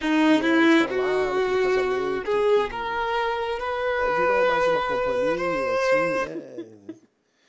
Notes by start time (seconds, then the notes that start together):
0.01 D#4
0.42 E4
0.90 F#4
2.25 G#4
2.71 A#4
3.59 B4
5.37 C5